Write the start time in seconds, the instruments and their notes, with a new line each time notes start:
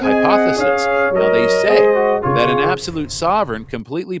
0.00 tuba C4, trombone G#4, horn D#5, trumpet G#5
0.29 trumpet F#5
0.57 tuba C#4, horn C#5, trumpet F5
1.10 tuba F#3, trombone A#4, trumpet D#5
1.66 tuba G#3, trombone G#4, horn C5
1.95 trombone F#4
2.22 tuba C#3, trombone F4, horn G#4, trumpet C#5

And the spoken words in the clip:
hypothesis. Now, they say that an absolute sovereign completely